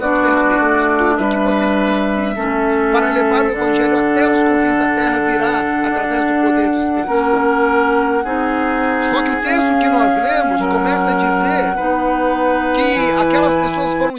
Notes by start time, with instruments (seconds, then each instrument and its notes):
0.00 bassoon B3, clarinet D4, oboe F#4, flute D5
0.60 bassoon A3
1.16 bassoon G3, oboe B4, flute E5
2.35 bassoon A3, clarinet C#4, oboe A4
3.51 bassoon D3, clarinet D4, flute F#5
5.89 bassoon D4
7.05 bassoon A#3, clarinet C#4, oboe A#4
8.23 bassoon C4, clarinet D#4, oboe G#4
9.41 clarinet C#4, bassoon C#4, flute F5
10.58 bassoon F#3, oboe A#4, flute F#5
11.75 bassoon B3, clarinet D#4, oboe B4
12.94 bassoon E3, clarinet E4, flute G#5